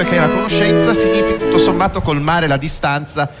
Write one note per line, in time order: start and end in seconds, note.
0.00 0.47 G#3
0.00 0.46 B3
0.00 0.49 B4
0.00 0.48 E5
0.47 0.93 E3
0.47 1.41 E4
0.47 0.94 G#4
0.47 0.94 D5
0.93 1.38 A3
0.93 1.39 A4
0.93 1.38 C#5
1.38 1.83 A2
1.38 1.87 C#4
1.38 1.85 E4
1.38 1.84 A4